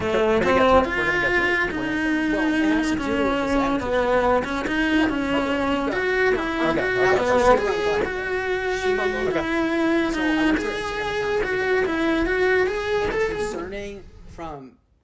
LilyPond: \new Staff \with { instrumentName = "cello" } { \time 4/4 \tempo 4 = 142 a4 c'4 f'2 | dis'2. cis'4~ | cis'4 b4. cis'8 dis'4 | cis'2 fis'4 e'4 |
fis'4 b4 gis'4 fis'4~ | fis'2 e'2 | dis'4 gis'2 fis'4 | e'4 fis'4 gis'4 a'8 gis'8 | }